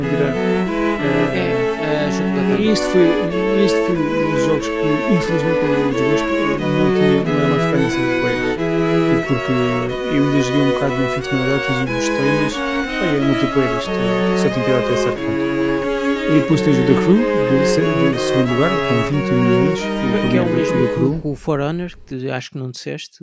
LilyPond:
<<
  \new Staff \with { instrumentName = "violin" } { \time 4/4 \tempo 4 = 91 e''1 | d''4 cis''4 b'4 cis''4 | b'4 cis''4 dis''4 e''8. fis''16~ | fis''4 e''2 dis''4~ |
dis''8 e''8 fis''4 gis''4 fis''4 | e''4 dis''2 cis''4~ | cis''2 c''4 cis''8 dis''8 | e''4 cis''4 dis''4 b'4 | }
  \new Staff \with { instrumentName = "violin" } { \time 4/4 gis'8 a'8 b'8 gis'8 a'4. gis'8 | fis'8 gis'8 a'4 b'4 a'4~ | a'8 gis'8 a'8 cis''8 b'8 a'8 gis'8. a'16 | b'8. a'16 gis'4 cis''4 b'4~ |
b'4 cis''4 b'4 cis''8 dis''8~ | dis''8 cis''4. c''4 gis'4~ | gis'4 a'4 gis'4. c''8 | cis''4 ais'2 gis'4 | }
  \new Staff \with { instrumentName = "viola" } { \time 4/4 b4 e'8 d'8 cis'2 | d'4 e'2. | d'4 e'4 fis'4 b8 e'8~ | e'8 dis'8 e'4 fis'2~ |
fis'2 e'8 dis'8 cis'8 dis'8 | e'8 gis'8 a'4 gis'8 fis'8 e'4 | cis'8 dis'16 e'16 dis'2 e'8 fis'8 | gis'4 fis'4 dis'2 | }
  \new Staff \with { instrumentName = "cello" } { \time 4/4 e8 fis8 gis8 e8 a4 fis4 | b4 a4 gis4 a4 | b4 a8 gis8 fis4 e4 | b,4 e4 ais4 b4~ |
b4 ais4 gis4 ais8 c'8 | cis'4 fis4 gis4 cis4 | cis'4 fis4 gis8 fis8 e8 dis8 | cis4 fis4 g4 gis4 | }
>>